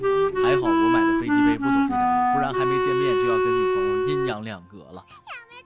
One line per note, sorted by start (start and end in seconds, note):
0.00 0.31 G4
0.31 0.61 F#4
0.61 1.22 E4
1.24 1.55 D4
1.58 1.88 C#4
1.88 2.49 B3
2.50 4.33 F#4